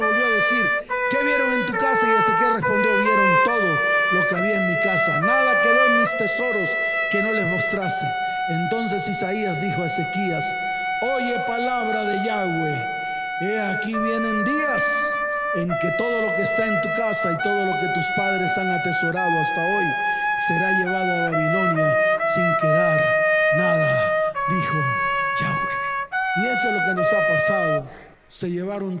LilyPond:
\new Staff \with { instrumentName = "trumpet" } { \time 4/4 \tempo 4 = 69 d''4 b'4 a'4 b'8 c''8 | d''4 e''4 d''4 e''4~ | e''4 fis''2.~ | fis''1 |
d''2 e''2 | fis''2 gis''2 | fis''8 e''8 dis''8 e''8 dis''2 | cis''2 fis''4 dis''4 | }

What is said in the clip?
volvió a decir, ¿qué vieron en tu casa? Y Ezequiel respondió, vieron todo lo que había en mi casa. Nada quedó en mis tesoros que no les mostrase. Entonces Isaías dijo a Ezequías, oye palabra de Yahweh, he aquí vienen días en que todo lo que está en tu casa y todo lo que tus padres han atesorado hasta hoy será llevado a Babilonia sin quedar nada, dijo Yahweh. Y eso es lo que nos ha pasado. Se llevaron